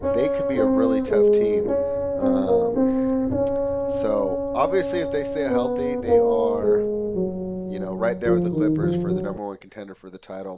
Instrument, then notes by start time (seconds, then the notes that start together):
tuba
0.02 C#4
0.56 C4
1.08 G#3
1.67 C#4
2.20 C4
2.47 A#3
2.75 C4
3.31 C#4
5.48 B3
6.07 A#3
6.61 G#3
7.14 F#3
8.25 F3
8.51 D#3
8.81 F3
9.08 F#3